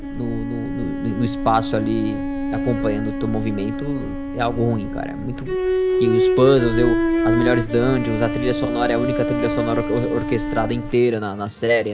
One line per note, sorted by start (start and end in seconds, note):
0.00 5.45 C#4
5.46 6.56 F#4
6.58 7.67 E4
7.67 10.94 D4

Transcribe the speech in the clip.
no, no, no, no espaço ali acompanhando o teu movimento é algo ruim, cara. É muito. E os puzzles, eu, as melhores dungeons, a trilha sonora é a única trilha sonora orquestrada inteira na, na série.